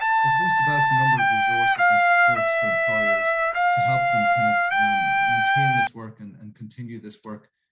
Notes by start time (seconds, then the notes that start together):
0.00 A5
1.18 G5
1.78 F5
2.35 E5
3.54 F5
4.71 G5